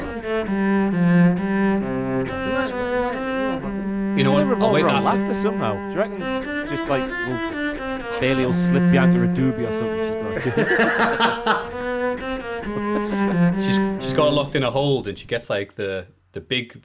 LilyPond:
\new Staff \with { instrumentName = "cello" } { \time 4/4 \tempo 4 = 133 ais8 a8 g4 f4 g4 | c4 c'4 b4 c'4 | g1~ | g4.~ g16 c'8 d'8 e'8 c'8 f'16~ |
f'16 e'8 d'8 c'8 ais8 c'8 f4~ f16~ | f8. a2~ a16 ais4~ | ais2 b4 c'8 ais8 | gis4 g8 f8 g4 c4 | }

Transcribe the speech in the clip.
happened. I'm trying to It might, it happen. might, it might happen. You It's know going what? to I'll revolve wait around after- laughter somehow. Do you reckon just like we'll Bayley will slip Bianca a doobie or something? She's going to. She's she's got it locked in a hold, and she gets like the the big